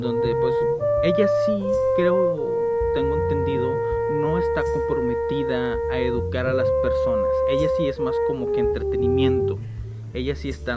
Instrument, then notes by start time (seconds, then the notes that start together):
horn
0.00 A#4
0.79 D5
1.60 C5
2.37 A#4
6.41 C5
7.97 A#4
8.37 G#4
8.77 G4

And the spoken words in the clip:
donde pues ella sí creo tengo entendido no está comprometida a educar a las personas ella sí es más como que entretenimiento ella sí está